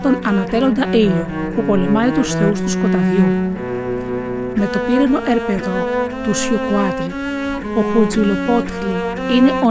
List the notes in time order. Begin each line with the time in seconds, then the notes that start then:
0.00 B3
0.23 A#3
0.51 G#3
0.77 F#3
1.03 E3
1.28 D#3
1.55 C#3
2.02 D#3
2.27 E3
2.53 F#3
3.55 B2
4.58 B3
5.07 A#3
5.60 B3
6.11 C4
7.10 C#4
7.62 G#3
8.15 C#4
8.68 A#3
9.17 C4